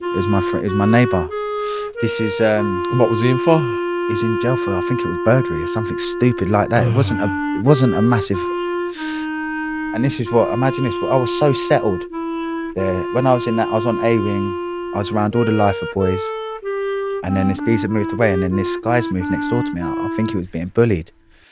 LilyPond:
\new Staff \with { instrumentName = "clarinet" } { \time 4/4 \tempo 4 = 94 f'4 fis'4 gis'4 ais'4 | f'1~ | f'2. d'4 | g'4 f'4 dis'2 |
f'2. e'4 | f'1 | ais'4 a'4 g'4 c'8 d'8 | e'8 g'8 f'8 e'8 d'4 e'4 | }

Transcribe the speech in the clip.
It was my friend. It was my neighbour. This is um. What was he in for? He's in jail for. I think it was burglary or something stupid like that. It wasn't a. It wasn't a massive. And this is what. Imagine this. But I was so settled there when I was in that. I was on A wing. I was around all the lifer boys, and then this geezer moved away, and then this guy's moved next door to me. I, I think he was being bullied.